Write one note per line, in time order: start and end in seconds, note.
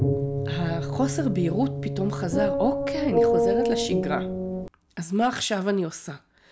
0.00 2.32 C#3
2.32 3.10 C#4
3.11 3.89 A#3
3.89 4.67 F#3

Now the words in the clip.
החוסר בהירות פתאום חזר, אוקיי, אני חוזרת לשגרה. אז מה עכשיו אני עושה?